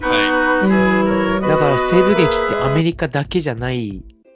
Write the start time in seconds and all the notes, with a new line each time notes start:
0.00 B3 D#4 F#4 B4
0.67 E3 E4 G#4
1.05 A#4 C#5
1.39 B3 F#4 B4 D#5
2.10 A#3 G#4 E5
2.47 G#3